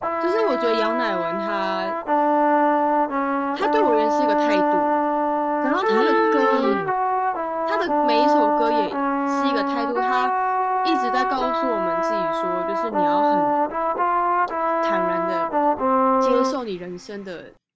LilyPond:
\new Staff \with { instrumentName = "trombone" } { \time 4/4 \tempo 4 = 116 e'1 | d'2 cis'4 d'4~ | d'2.~ d'16 a'8.~ | a'8. g'8 fis'4 e'4 d'8.~ |
d'4~ d'16 cis'2 fis'8.~ | fis'2 e'2~ | e'4 d'4. e'8 f'4 | e'2 d'8 c'4. | }